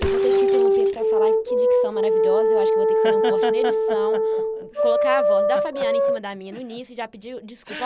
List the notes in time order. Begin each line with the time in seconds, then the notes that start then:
0.00 G4
0.97 A4
1.46 B4
1.91 A4
4.75 D5
5.71 C#5